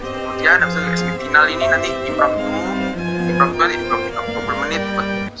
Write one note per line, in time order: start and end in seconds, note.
0.00 0.58 C4
0.00 0.59 G4
0.00 3.52 C5
0.00 0.60 D#5
0.58 1.16 F3
0.58 1.17 G#4
0.58 1.18 F5
1.16 2.33 C4
1.16 2.35 G4
1.16 2.35 E5
2.34 2.63 G#3
2.34 2.95 C4
2.34 2.96 F5
2.63 2.93 G3
2.94 3.52 F3
2.94 4.12 F4
2.94 3.52 G#5
3.52 4.40 A#3
3.52 3.82 A#4
3.52 4.11 G5
3.82 4.11 C5
4.11 5.29 A#4
4.11 5.29 D5
4.11 4.71 F5
4.41 4.68 G#3
4.68 5.27 G3
4.68 5.29 G5